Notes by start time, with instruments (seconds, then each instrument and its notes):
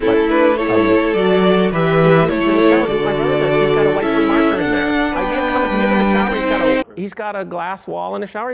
0.00 cello A3, viola C#4, violin E4 A4
0.29 viola D4, violin B4
0.56 viola E4, violin A4 C#5
1.13 cello F#3, viola F#4, violin D5
1.71 cello E3, viola G4, violin B4 E5
2.28 cello A3, viola E4, violin A4 C#5
2.86 cello D3, viola F#4, violin D5
4.01 cello C#4, viola E4, violin E5
4.55 viola D4, cello D4, violin F#5
5.11 cello B3, violin B4 G5
5.69 cello G3
6.28 cello C4, viola D#4, violin C5